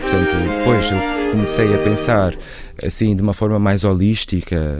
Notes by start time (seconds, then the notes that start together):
0.00 C4 D#4 G4 G5
0.22 A#3
0.44 G#3 C5 F5
0.92 A#3 D4 A#4
1.15 G#4
1.35 A#3 G4 D#5
1.42 D#3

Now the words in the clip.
Portanto, depois eu comecei a pensar assim de uma forma mais holística,